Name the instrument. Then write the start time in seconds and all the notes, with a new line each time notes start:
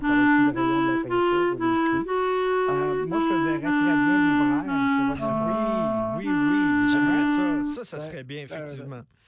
clarinet
0.01 D4
0.53 E4
1.07 F4
1.57 E4
2.04 F#4
3.08 E4
3.62 D4
4.63 C#4
5.17 A3
6.23 D4